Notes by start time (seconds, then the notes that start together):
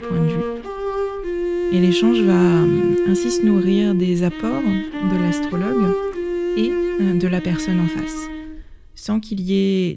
0.00 A#3
0.64 G4
1.23 F4
4.29 D#4
4.92 D4
5.51 G4
6.13 F4
7.34 D#4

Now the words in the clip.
point de vue. Et l'échange va euh, ainsi se nourrir des apports de l'astrologue et euh, de la personne en face, sans qu'il y ait